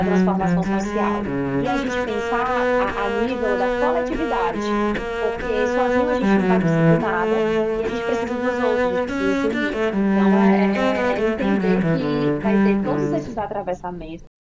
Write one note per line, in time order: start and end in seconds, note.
0.00 0.39 F#3
0.42 0.62 F3
0.65 0.84 G3
0.84 1.25 G#3
1.26 1.66 C#3
1.66 1.86 C#4
1.87 2.07 B3
2.07 2.46 A#3
2.46 2.87 B3
2.90 3.29 A#3
3.29 4.11 B3
4.15 4.53 A#3
4.53 4.95 G#3
4.97 5.39 A#3
5.41 6.21 B3
6.21 6.40 G3
6.40 6.60 F#3
6.62 7.00 E3
7.00 7.83 A3
7.88 8.27 A#3
8.27 9.08 B3
9.08 9.49 C#4
9.53 9.72 D4
9.72 9.93 A3
9.93 10.75 G3
10.75 10.95 C4
10.95 11.16 B3
11.16 11.37 A3
11.41 11.60 G3
11.60 11.81 F#3
11.82 11.99 E3
11.99 12.40 D3
12.42 12.83 G3
12.83 13.24 D3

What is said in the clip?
a transformação social. E a gente pensar a, a nível da coletividade, porque sozinho a gente não vai conseguir nada e a gente precisa dos outros, a gente precisa se unir. Então, é, é, é entender que vai ter todos esses atravessamentos,